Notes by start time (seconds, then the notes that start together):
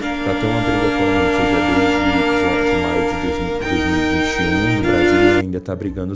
0.00 A#3 D4 A#4 F5
3.60 D#4 G5
4.83 D4 F4 F5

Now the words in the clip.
tá até uma briga atualmente. Hoje é 2 de, de, de maio de 2021 no Brasil e ainda tá brigando